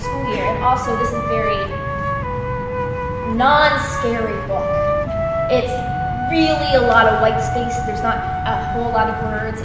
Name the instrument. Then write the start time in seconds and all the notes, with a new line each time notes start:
flute
0.01 B4
0.83 C#5
1.11 D5
1.69 C#5
2.22 B4
3.36 C#5
4.49 D5
5.06 E5
5.62 F#5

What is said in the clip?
school year, and also this is a very non-scary book. It's really a lot of white space. There's not a whole lot of words.